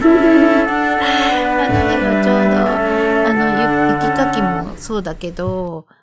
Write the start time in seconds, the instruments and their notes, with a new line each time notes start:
0.00 cello C#4 E4, trumpet A4, flute E5
0.65 cello D4, flute F#5
0.98 cello C#4
1.32 cello B3, trumpet B4
1.68 cello A3
2.00 cello G3, flute E5
2.66 cello A3 C#4, trumpet A4
3.32 cello D3 D4, flute F#5
4.00 cello C#4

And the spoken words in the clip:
あの日はちょうど、あの、ゆ雪かきもそうだけど、